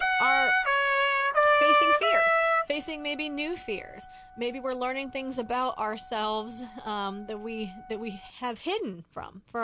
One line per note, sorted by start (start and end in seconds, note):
0.00 0.65 F#5
0.65 1.32 C#5
1.34 2.01 D5
2.01 2.66 E5
2.66 8.30 F#5